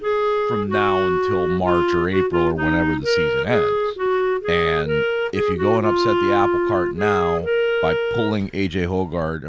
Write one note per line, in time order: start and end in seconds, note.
0.00 0.67 G#4
0.67 1.60 F#4
1.62 2.09 F4
2.09 2.30 F#4
2.30 2.53 F4
2.54 3.00 D#4
3.02 3.47 A#4
3.47 3.93 G#4
3.95 4.40 F#4
4.40 4.84 G#4
4.84 5.31 A#4
5.33 5.56 G#4
5.56 5.79 F#4
5.80 6.95 F4
6.95 7.41 G#4
7.43 8.36 A#4